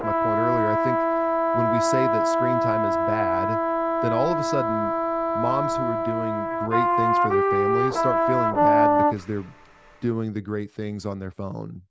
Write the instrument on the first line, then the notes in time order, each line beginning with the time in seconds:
trombone
0.00 E4
6.71 F4
7.29 G4
7.95 E4
8.54 D4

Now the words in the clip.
to my point earlier, I think when we say that screen time is bad, then all of a sudden moms who are doing great things for their families start feeling bad because they're doing the great things on their phone.